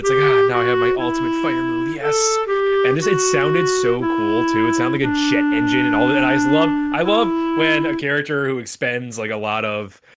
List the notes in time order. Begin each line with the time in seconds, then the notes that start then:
0.02 G4
0.51 F#4
0.97 E4
2.00 A4
2.46 G4
2.99 F#4
3.99 E4
5.00 D4
7.01 E4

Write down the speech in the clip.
It's like, ah, now I have my ultimate fire move. Yes. And just it sounded so cool too. It sounded like a jet engine and all that. And I just love I love when a character who expends like a lot of